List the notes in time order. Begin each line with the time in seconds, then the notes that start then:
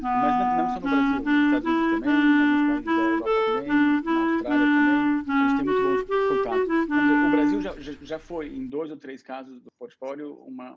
0.00 B3
0.81 C#4
1.22 D4
1.61 E4
2.02 D4
2.83 E4
3.22 A4
3.65 D4
4.02 E4
4.47 D4
5.24 C#4
5.63 F#4
6.08 G4
6.48 F#4
6.66 E4
6.87 D4